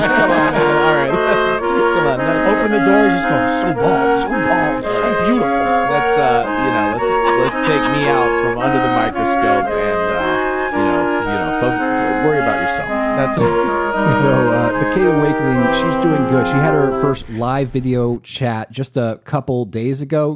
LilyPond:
<<
  \new Staff \with { instrumentName = "flute" } { \time 4/4 \tempo 4 = 112 ais'8 c''8 cis''4 dis''4 cis''4 | dis''4 f''2 fis''4 | gis''4 dis''4 f''4 fis''4 | gis''4 ais''4 gis''2 |
fis''4 f''4 dis''4 gis''4~ | gis''4 fis''2 f''4 | dis''4 cis''4 dis''8 cis''8 c''4 | ais'4 c''4 gis'4 g'4 | }
  \new Staff \with { instrumentName = "oboe" } { \time 4/4 fis'8 gis'8 ais'4 c''4 ais'4 | gis'2. ais'4 | gis'4 c''4 cis''2 | c''4 cis''4 dis''4 cis''4 |
dis''4 cis''4 c''2 | ais'2 gis'2~ | gis'4 ais'2~ ais'8 gis'8 | g'2~ g'8 f'4 e'8 | }
  \new Staff \with { instrumentName = "clarinet" } { \time 4/4 dis'4 f'4 fis'4 f'4 | dis'4 cis'4 dis'4 cis'4 | dis'4 gis'2 ais'4 | dis'4 fis'8 f'8 dis'4 f'4 |
dis'4 f'8 fis'8 gis'4 fis'4 | f'4 dis'2 cis'4 | c'4 f'4 dis'2~ | dis'4 c'2. | }
  \new Staff \with { instrumentName = "bassoon" } { \time 4/4 dis'4 ais4 a4 ais4 | c'4 cis'4 c'4 ais4 | c'4 gis4 cis'8 c'8 ais4 | gis4 ais4 c'4 ais4 |
c'4 cis'4 gis4 dis'4 | d'4 dis'4 c'4 cis'4 | gis4 ais8 gis8 g4 gis4 | dis4 e4 f4 c4 | }
>>